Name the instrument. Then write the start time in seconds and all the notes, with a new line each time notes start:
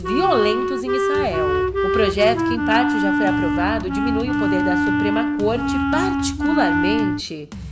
clarinet
0.02 F#4
0.84 G4
1.30 F#4
1.72 G4
2.15 F#4
2.34 E4
2.55 D4
3.85 C#4
4.23 D4
5.54 C#4
6.36 D4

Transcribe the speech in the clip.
violentos em Israel. O projeto, que em parte já foi aprovado, diminui o poder da Suprema Corte, particularmente